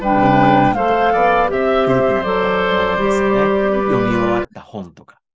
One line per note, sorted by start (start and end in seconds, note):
0.00 0.74 G3
0.00 0.76 D4
0.00 0.74 B4
0.00 0.74 G5
0.74 1.14 A3
0.74 1.48 A4
0.74 1.12 C5
0.74 1.48 F5
1.13 1.51 B3
1.13 1.50 D5
1.48 2.24 C4
1.48 2.22 G4
1.48 2.23 E5
1.48 1.87 E5
1.87 3.72 C5
2.23 2.96 F#3
2.23 2.98 A4
2.23 4.45 D5
2.96 4.44 G3
2.96 4.08 G4
3.72 4.45 B4
4.08 4.45 F4